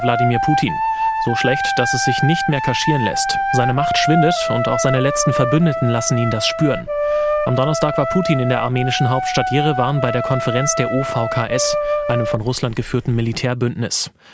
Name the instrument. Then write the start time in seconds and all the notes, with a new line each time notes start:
flute
0.00 F5
0.32 G5
0.66 A5
1.27 G5
2.49 A5
3.11 G5
3.75 F5
4.35 E5
4.95 D5
5.59 E5
6.86 D5
7.46 E5
8.72 F#5
9.92 E5
11.47 D5